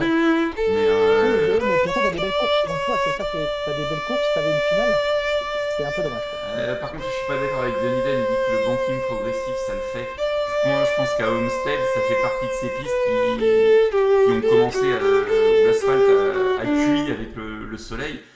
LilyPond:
\new Staff \with { instrumentName = "violin" } { \time 4/4 \tempo 4 = 112 e'4 a'2 b'8 cis''8 | d''4 cis''4 d''2~ | d''1~ | d''4 c''2.~ |
c''2. d''4~ | d''4 c''2. | b'4 a'4 g'4 a'8 fis'8 | g'8 a'4 g'4 fis'8 d'4 | }